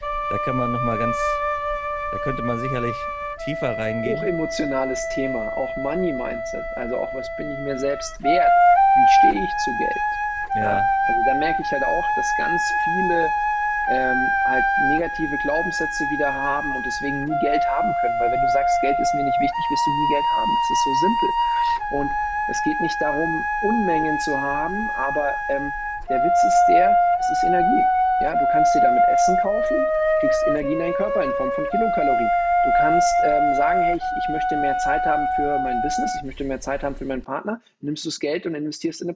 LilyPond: \new Staff \with { instrumentName = "flute" } { \time 4/4 \tempo 4 = 53 d''2. e''4~ | e''2.~ e''16 f''8 g''16~ | g''16 gis''4 g''4 gis''4.~ gis''16~ | gis''16 g''4 gis''2 f''8.~ |
f''4~ f''16 ais''2 gis''8.~ | gis''2. f''4 | fis''4 f''4 dis''4 cis''4 | f''2 fis''2 | }